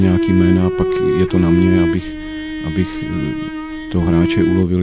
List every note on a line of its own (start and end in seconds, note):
0.00 0.60 E4
0.60 1.27 F#4
1.30 1.97 E4
1.97 3.97 D#4
3.98 4.63 E4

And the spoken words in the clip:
nějaký jména, pak je to na mě, abych, abych eh, toho hráče ulovil,